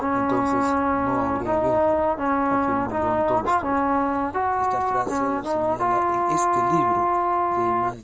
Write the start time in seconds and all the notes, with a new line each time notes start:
0.00 C#4
1.45 D#4
2.17 C#4
2.89 D#4
3.45 F4
3.62 C#4
4.33 F#4
5.08 C#4
5.43 D#4
5.79 F4